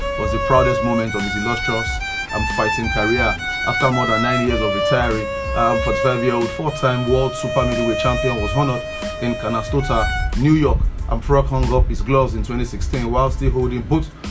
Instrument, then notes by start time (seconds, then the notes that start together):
violin
0.00 C#5
1.06 F#5
1.99 G5
2.29 A5
2.83 G5
3.38 F#5
3.91 E5
4.49 D5
5.01 C#5
6.68 D#5
9.78 F#5